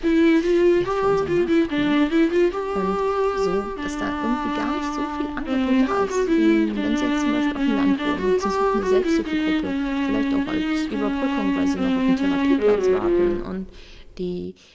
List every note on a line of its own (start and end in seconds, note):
0.03 0.42 E4
0.42 0.84 F4
0.84 1.26 G4
1.27 1.47 F4
1.47 1.68 E4
1.70 2.10 D4
2.10 2.30 E4
2.30 2.51 F4
2.51 3.76 G4
3.76 5.44 D4
5.46 5.87 C4
5.87 6.08 G4
6.09 6.27 F#4
6.27 6.69 E4
6.76 7.54 D4
7.54 7.96 C#4
7.98 8.18 D4
8.18 8.39 F#4
8.40 8.82 G4
8.82 9.03 F#4
9.03 9.24 E4
9.25 9.63 D#4
9.63 10.46 C#4
10.46 10.88 D#4
10.92 11.76 C#4
11.76 12.17 C4
12.17 12.59 C#4
12.59 12.78 G#3
12.78 12.99 F#3
13.02 13.44 F3